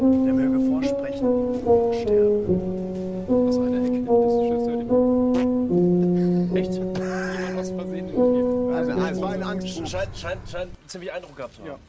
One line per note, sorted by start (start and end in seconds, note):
0.00 0.80 C4
0.80 1.21 C#4
1.21 1.61 B3
1.65 2.04 A#3
2.04 2.45 G#3
2.47 3.28 F#3
3.28 4.07 B3
4.07 4.88 A#3
4.89 5.69 B3
5.69 6.50 F3
6.51 8.13 F#3
8.15 8.94 B3
8.94 9.75 F#3